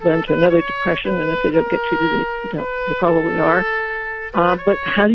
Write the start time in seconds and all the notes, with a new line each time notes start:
0.00 A4
0.27 B4
0.49 C#5
1.04 B4
1.53 A#4
2.57 B4
3.05 A4
4.33 B4
4.57 C#5